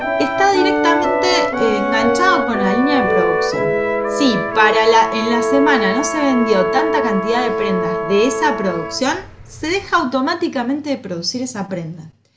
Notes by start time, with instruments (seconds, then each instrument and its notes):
0.00 tuba C#4, trombone E4, horn E5, trumpet G5
0.50 tuba D4, trombone D4, horn A4, trumpet F#5
1.00 tuba C#4, horn B4, trumpet E5
1.51 tuba B3, trombone C#4, horn C#5, trumpet F#5
2.02 tuba A#3
2.51 tuba B3, trombone F#4, horn B4, trumpet D5
3.05 tuba A3
3.51 tuba G#3, trombone E4, trumpet E5
4.03 trumpet D5
4.51 tuba A3, horn A4, trumpet C#5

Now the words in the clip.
que está directamente eh, enganchado con la línea de producción. Si para la, en la semana no se vendió tanta cantidad de prendas de esa producción, se deja automáticamente de producir esa prenda.